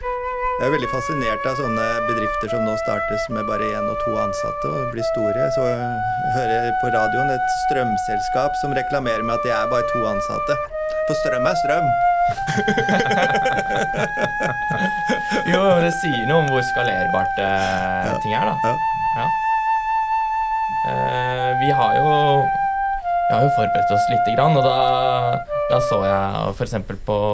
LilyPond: \new Staff \with { instrumentName = "flute" } { \time 4/4 \tempo 4 = 73 b'4 cis''4 d''4 e''4 | d''2 e''4 fis''4~ | fis''2. d''4~ | d''4 dis''4 f''4 g''4~ |
g''4 gis''2 g''4~ | g''2 a''2~ | a''2 g''2 | f''2. d''4 | }